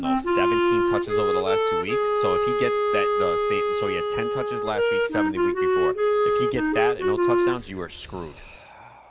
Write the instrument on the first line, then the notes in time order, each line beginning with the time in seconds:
clarinet
0.00 C4
0.24 F4
1.05 G#4
1.44 A4
1.87 G#4
4.73 A#4
5.10 D#4
5.34 F4
5.53 F#4
5.94 G#4
6.53 D#4
6.73 G#4
6.98 F#4
7.14 F4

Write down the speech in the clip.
though: 17 touches over the last two weeks. So if he gets that, the same, so he had 10 touches last week, seven the week before. If he gets that and no touchdowns, you are screwed.